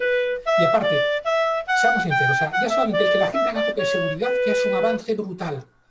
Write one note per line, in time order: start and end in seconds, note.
0.00 0.41 B4
0.45 0.81 E5
0.81 1.23 D5
1.24 1.66 E5
1.66 2.08 F#5
2.09 2.50 G5
2.51 2.68 F#5
2.68 2.89 E5
2.92 3.32 D5
3.32 3.53 E5
3.54 3.75 D5
3.76 4.18 C#5
4.20 5.01 B4